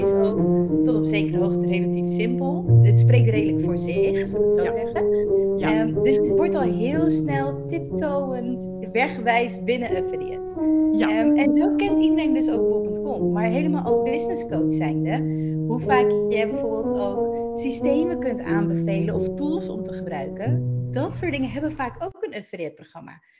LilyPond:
\new Staff \with { instrumentName = "tuba" } { \time 4/4 \tempo 4 = 91 g8 f8 dis4 f2 | ais,4 dis8 f8 g8 gis8 ais8 gis8 | g8 dis8 gis8 g8 f8 dis8 cis4 | fis2. fis'4 |
dis'4 d'4 dis'4 gis4 | f4 ais4 dis2 | gis4 cis'8 b8 ais4 b4 | e4 fis2 b,4 | }